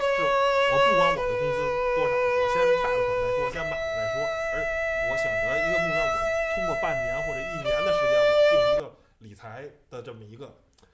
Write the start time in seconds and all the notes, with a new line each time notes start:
0.00 C#5
1.17 B4
3.54 E5
7.64 D5